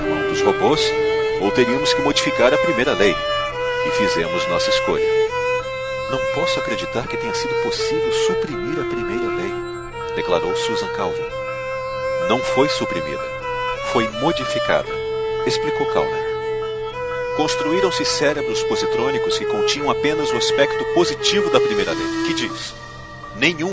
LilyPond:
\new Staff \with { instrumentName = "violin" } { \time 4/4 \tempo 4 = 85 g'4 a'4 b'4 c''4 | d''4 b'4 c''4 a'8 b'8 | c''2 ais'4 a'4 | f'2 ais'2 |
c''2. b'8 cis''8 | d''4 a'2. | b'2 a'4. gis'8 | a'2 gis'4 e'4 | }